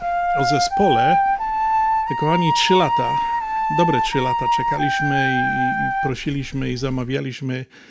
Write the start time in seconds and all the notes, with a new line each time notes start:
0.00 F5
0.69 G5
1.38 A5
2.05 A#5
3.40 A5
4.10 A#5
4.78 G5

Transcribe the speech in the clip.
o zespole. Kochani, 3 lata dobre trzy lata czekaliśmy i, i, prosiliśmy i zamawialiśmy